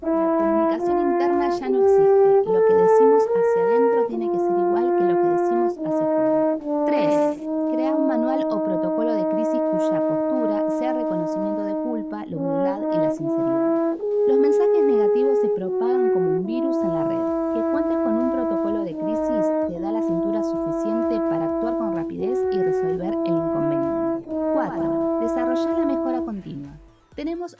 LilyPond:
\new Staff \with { instrumentName = "horn" } { \time 4/4 \tempo 4 = 73 e'4 f'4 g'4 a'4 | ais'4 f'2 dis'4 | d'4 dis'2.~ | dis'2. cis'8 dis'8 |
e'4 gis'2 fis'4 | e'2. dis'4 | e'2. fis'4 | e'4. dis'8 e'2 | }